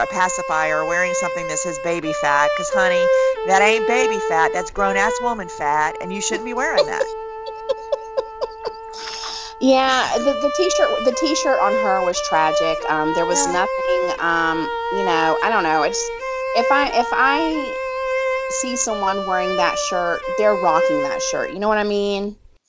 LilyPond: \new Staff \with { instrumentName = "violin" } { \time 4/4 \tempo 4 = 89 c''2. d''4 | c''4 a'2 b'4 | a'1~ | a'2. d''4~ |
d''8 c''4. d''4 ais'4 | c''4 ais'2. | c''4 ais'4 c''2 | d''2 c''2 | }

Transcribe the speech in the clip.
a pacifier or wearing something that says baby fat, because honey, that ain't baby fat. That's grown ass woman fat, and you shouldn't be wearing that. yeah, the, the t-shirt, the t-shirt on her was tragic. Um, there was Yeah. nothing, um, you know, I don't know. It's if I, if I see someone wearing that shirt, they're rocking that shirt. You know what I mean?